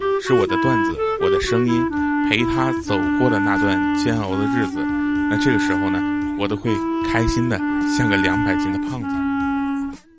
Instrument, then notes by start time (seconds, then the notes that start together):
clarinet
0.00 G4
0.24 F#4
0.46 E4
0.95 A4
1.18 G4
1.43 F#4
1.66 E4
1.89 D4
2.35 E4
2.85 D4
4.26 C#4
4.71 D4
6.64 E4
7.54 D4
8.98 C#4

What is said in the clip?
是我的段子、我的声音陪他走过了那段煎熬的日子，那这个时候呢，我都会开心的像个两百斤的胖子。